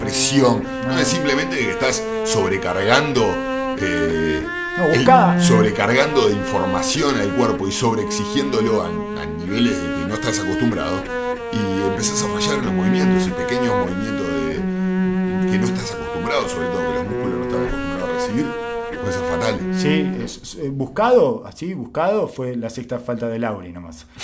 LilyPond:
\new Staff \with { instrumentName = "cello" } { \time 4/4 \tempo 4 = 95 c4 c'4. ais8 a4 | ais4 c'4 d'8 dis'8 f'4 | f4 ais4 c'4 cis'4 | gis2. cis'4 |
dis'4 cis'8 b8 ais4 gis4 | fis4 b4 cis'4 fis4~ | fis4 ais4 b4 b,4 | cis'8 b8 ais4 b4 fis4 | }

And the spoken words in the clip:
presión. No, No. es simplemente que estás sobrecargando. eh, No, el- buscada. sobrecargando de información al cuerpo y sobreexigiéndolo a, a niveles de que no estás acostumbrado. Y empezás a fallar en los movimientos y pequeños movimientos de que no estás acostumbrado, sobre todo que los músculos no están acostumbrados a recibir, pueden ser fatales. Sí, eh, buscado, así, buscado fue la sexta falta de Lauri nomás.